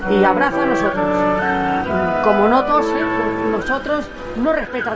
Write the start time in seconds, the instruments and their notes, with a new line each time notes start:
0.00 bassoon F#3, oboe F#4, flute B4
0.06 clarinet D4
0.48 bassoon E3, clarinet E4, oboe G4, flute C#5
0.92 bassoon F#3, clarinet D4, oboe A4, flute D5
1.40 clarinet C#4, flute F#5
1.84 bassoon G#3, clarinet B3, oboe B4, flute E5
2.54 flute D5
2.71 bassoon A3, clarinet E4, oboe A4, flute C#5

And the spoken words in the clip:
y abraza a nosotros. Mm, Como no tose, pues nosotros no respeta